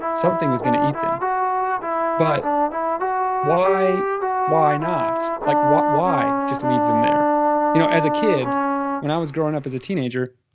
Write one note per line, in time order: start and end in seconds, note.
0.00 0.60 E4
0.63 0.93 D4
0.93 1.21 E4
1.21 1.81 F#4
1.81 2.41 E4
2.42 2.70 D4
2.70 3.00 E4
3.00 3.60 F#4
3.64 4.21 G4
4.21 4.80 F#4
4.80 5.40 E4
5.44 6.03 D4
6.03 6.61 C#4
6.61 8.41 D4
8.44 9.04 C#4